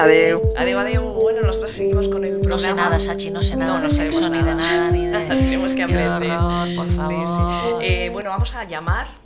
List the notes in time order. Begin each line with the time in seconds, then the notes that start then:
0.00 A3
0.57 B3
1.14 A3
1.77 G3
3.52 C4
3.79 D4
4.11 E4
4.67 F4
5.29 C4
5.89 F3
7.61 A#3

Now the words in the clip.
Adeu. Adeu, adeu. Bueno, nosotros seguimos con el programa. No sé nada, Sachi, no sé nada No, de no sexo, ni de nada. ni de... Tenemos que Qué aprender. horror, por Sí, favor. sí. Eh, bueno, vamos a llamar,